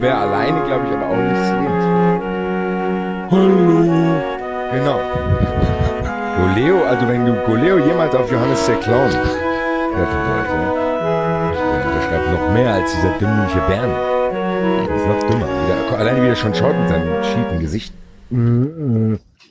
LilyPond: <<
  \new Staff \with { instrumentName = "clarinet" } { \time 4/4 \tempo 4 = 109 gis'2 ais'4 gis'4 | ais'2 gis'4 cis''4 | dis''2. f''4 | fis''4 dis''2 e''4 |
fis''4 gis''4 fis''4. e''8~ | e''4 fis''2 gis''4 | fis''8 e''8 dis''4 cis''4 b'4 | cis''4 dis''4 cis''2 | }
  \new Staff \with { instrumentName = "flute" } { \time 4/4 f'2 fis'4 gis'4 | fis'2 f'4 fis'4~ | fis'2. gis'4 | fis'2 b'4 ais'4 |
b'2 cis''4 b'4~ | b'1 | cis''4 b'4 ais'4 gis'4 | fis'8 e'8 dis'4 gis'4 ais'4 | }
  \new Staff \with { instrumentName = "saxophone" } { \time 4/4 cis'1~ | cis'2 b4 cis'4 | b1 | cis'4 b4 fis'4 e'4 |
fis'4 e'2 dis'4 | gis'4 dis'8 e'8 fis'8 dis'8 e'8 dis'8 | cis'4 fis'4. e'8 dis'4 | cis'4 b2 ais4 | }
  \new Staff \with { instrumentName = "cello" } { \time 4/4 cis2 fis4 f4 | fis2 gis4 ais4 | b2 a4 gis4 | ais4 b2 cis'4 |
dis'4 e'4 a4 b4 | e4 b8 cis'8 dis'8 b8 e'4 | ais4 b4 fis4 gis4 | ais4 b4 f4 g4 | }
>>